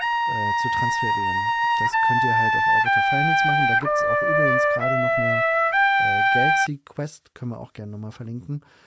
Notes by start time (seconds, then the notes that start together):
0.00 A#5
1.92 A5
2.85 G5
3.84 D5
4.80 E5
5.72 G5